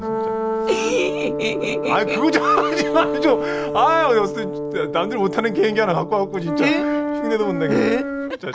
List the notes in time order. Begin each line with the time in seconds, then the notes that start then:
0.00 A3
0.93 D3
6.44 D4
7.39 C#4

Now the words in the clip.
진짜. 아, 그거 좀 하지 마, 좀. 아, 남들 못하는 개인기 하나 갖고 왔고, 진짜. 네? 흉내도 못 내게. 자,